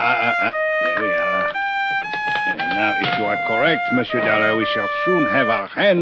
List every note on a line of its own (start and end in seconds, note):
0.00 0.51 F5
0.52 1.00 D#5
1.00 1.52 D5
1.53 2.03 G5
2.03 2.54 G#5
2.58 3.04 G5
3.04 4.06 F5
4.09 4.59 D#5
4.59 5.62 D5